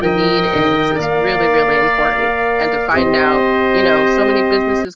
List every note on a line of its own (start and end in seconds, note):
0.00 0.48 F3
0.00 2.92 A#4
0.00 0.95 D#5
0.00 0.98 G5
0.55 0.98 D#3
0.95 2.92 A#3
0.95 2.88 D5
1.01 2.92 F5
2.92 4.85 C4
2.92 4.85 G4
2.92 4.85 C5
2.92 4.85 D#5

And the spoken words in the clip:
the need is, is really, really important. And to find out, you know, so many businesses